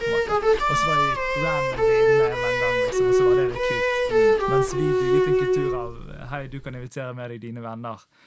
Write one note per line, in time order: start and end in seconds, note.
0.00 0.28 A#4
0.28 0.42 G#4
0.42 0.57 A4
0.59 1.15 D5
1.15 1.74 C5
1.77 2.32 A4
2.32 2.90 B4
2.91 3.50 F#4
3.54 4.10 B4
4.10 4.39 A4
4.39 4.68 G4
4.70 5.88 F#4